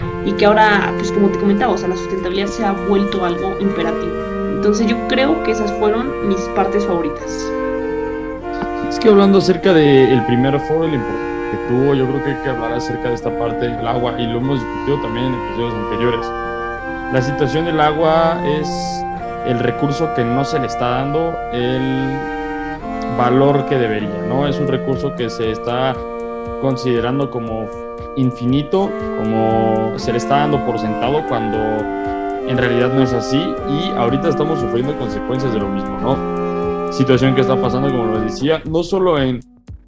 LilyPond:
<<
  \new Staff \with { instrumentName = "flute" } { \time 4/4 \tempo 4 = 50 c''2 d''4 dis''4 | f''4 d''4 c''8 ais'16 c''16 f''4 | g''4 gis''4 g''4 f''4 | ais''4. g''4. a''8 g''8 |
f''2 g''4 f''4 | dis''4 d''2. | e''4 f''4 g''8 f''8 dis''4 | d''4 c''4 d''2 | }
  \new Staff \with { instrumentName = "viola" } { \time 4/4 a'2 ais'2 | c''4 ais'4 a'4 ais'4~ | ais'1~ | ais'8 c''8 d''4 c''2 |
d''2 ais'4 c''4 | a'4 ais'2.~ | ais'4 c''4 g'2~ | g'8 f'8 dis'4 gis'4 g'8 f'8 | }
  \new Staff \with { instrumentName = "clarinet" } { \time 4/4 f'2. g'4 | f'2 dis'4 f'4 | dis'4 f'4 dis'4 d'8 dis'8 | f'2 e'4 f'4~ |
f'2 dis'8 d'8 c'4 | f'1 | g'4 f'8 dis'8 d'4 c'4 | b4 c'2 b4 | }
  \new Staff \with { instrumentName = "double bass" } { \time 4/4 f2 ais4 a8 g8 | a4 ais4 c'4 d'4 | dis'4 d'4 dis'4 ais8 c'8 | d'4 ais4 c'4 f4 |
ais2 dis'4 a4 | f4 ais2. | a8 g8 a4 b4 c'4 | g4 gis8 g8 f4 g4 | }
>>